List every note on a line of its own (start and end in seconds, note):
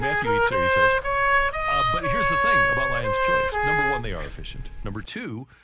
0.00 0.25 G#4
0.25 0.50 A#4
0.50 1.01 C5
1.03 1.52 C#5
1.52 2.01 D#5
2.01 3.02 C#5
3.02 3.52 C5
3.52 4.02 G#4